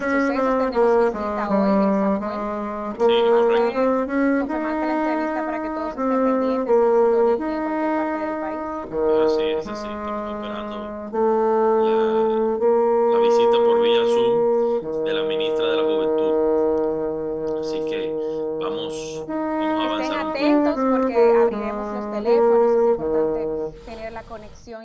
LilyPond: \new Staff \with { instrumentName = "bassoon" } { \time 4/4 \tempo 4 = 81 cis'8 c'8 ais8 gis8 g4 gis4 | ais4 c'8 cis'8 dis'2 | c'4 ais4 dis'2 | dis4 gis2 a4~ |
a4 ais2. | dis1~ | dis2 dis'4. d'8 | c'8 ais8 gis4 ais4 dis4 | }